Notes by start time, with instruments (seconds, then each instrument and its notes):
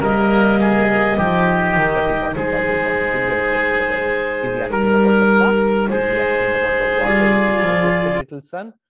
0.00 double bass G3, cello A#3, oboe A#4, clarinet D#5
0.60 oboe G#4
1.17 double bass F3, cello D#4, oboe G4
1.76 double bass D#3
2.34 double bass G#3, oboe G#4, clarinet C5
4.70 double bass G3, clarinet A#4, oboe A#4
5.89 double bass G#3, oboe G#4, clarinet C5
7.05 double bass G3, cello F4, clarinet D5
7.61 double bass F3